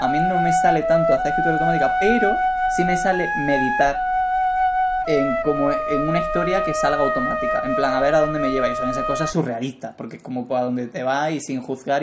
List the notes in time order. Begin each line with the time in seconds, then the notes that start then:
0.00 F#5
0.79 E5
1.16 F#5
3.10 G#5
3.91 F#5
5.04 E5
5.43 D#5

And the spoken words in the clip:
A mí no me sale tanto hacer escritura automática, pero sí me sale meditar en como en una historia que salga automática. En plan, a ver a dónde me lleva. Y son esas cosas surrealistas, porque es como a dónde te va y sin juzgar